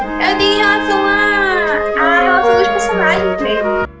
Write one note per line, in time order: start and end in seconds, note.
0.00 1.93 G#3
0.00 1.46 D#4
0.00 1.92 C5
0.00 1.48 G#5
1.46 2.42 G#4
1.46 1.97 D#5
1.93 2.16 C#4
1.93 3.37 C#5
1.93 2.91 F5
2.16 2.40 C4
2.41 2.65 A#3
2.41 3.37 A#4
2.65 2.89 G#3
2.91 3.39 F#3
2.91 3.85 D#5
3.37 3.85 G#3
3.37 3.60 G#4
3.37 3.63 C5
3.60 3.84 F#4
3.60 3.85 A#4